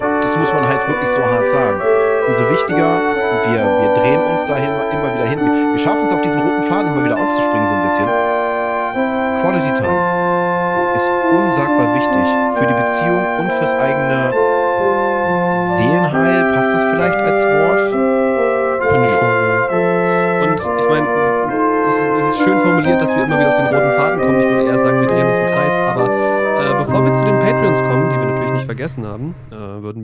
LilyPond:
<<
  \new Staff \with { instrumentName = "trumpet" } { \time 4/4 \tempo 4 = 67 d''2 e''4 fis''4 | g''2 fis''2 | a''4 g''2 a''4~ | a''2 g''2 |
a''2 g''4 f''4 | e''4 f''4 e''4 d''4 | c''4 f''8 g''16 gis''16 g''8 f''8 dis''8 d''8 | dis''4 d''4 c''2 | }
  \new Staff \with { instrumentName = "horn" } { \time 4/4 a'4 b'4 cis''8 b'8 a'4 | b'4 a'2. | d''2 c''2~ | c''4 d''2 c''4~ |
c''4. d''8 e''4 d''4 | c''2. ais'4 | a'4 b'8 c''8 d''4 c''4~ | c''4 b'4 g'2 | }
  \new Staff \with { instrumentName = "trombone" } { \time 4/4 fis'4. g'4. fis'8 e'8 | d'4 e'4 d'2 | f'2 e'4 f'4~ | f'2. e'4 |
f'2 g'2~ | g'4 f'4 a'4 f'4~ | f'4. dis'8 d'8 g'4. | gis'8 f'8 d'8 dis'16 f'16 dis'2 | }
  \new Staff \with { instrumentName = "tuba" } { \time 4/4 d'8 cis'8 b4 a4 d'8 cis'8 | b4 cis'4 d'2~ | d'4 ais4 c'4 f4 | f'8 e'8 d'8 c'8 ais2 |
a8 g8 f4 c'4 g4 | c'8 ais8 a4 f4 ais4 | dis'4 d'8 c'8 b4 c'4 | f4 g4 c2 | }
>>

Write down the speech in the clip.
Das muss man halt wirklich so hart sagen. Umso wichtiger und wir, wir drehen uns dahin immer wieder hin. Wir, wir schaffen es auf diesen roten Faden immer wieder aufzuspringen, so ein bisschen. Quality Time ist unsagbar wichtig für die Beziehung und fürs eigene Seelenheil. Passt das vielleicht als Wort? Finde ich jo. schon, ja. Und ich meine, schön formuliert, dass wir immer wieder auf den roten Faden kommen. Ich würde eher sagen, wir drehen uns im Kreis. Aber äh, bevor wir zu den Patreons kommen, die wir natürlich nicht vergessen haben, äh, würden